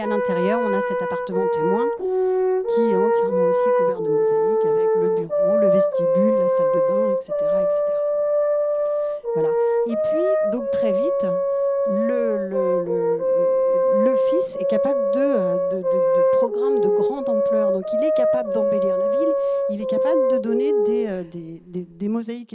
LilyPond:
\new Staff \with { instrumentName = "horn" } { \time 4/4 \tempo 4 = 91 b'2 ais'4 fis'4 | ais'4 b'4 a'2 | d''4 c''2 d''4~ | d''2 ais'4 dis''4 |
cis''2. c''8 ais'8 | c''2 cis''2 | c''4 gis'4 cis''4 dis''4 | cis''2 c''4 gis'4 | }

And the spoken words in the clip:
à l'intérieur, on a cet appartement témoin qui est entièrement aussi couvert de mosaïques, avec le bureau, le vestibule, la salle de bain, etc., etc. Voilà. Et puis, donc très vite, le, le, le, fils est capable de, de, de, programmes de grande ampleur. Donc il est capable d'embellir la ville, il est capable de donner des, euh, des, des, des mosaïques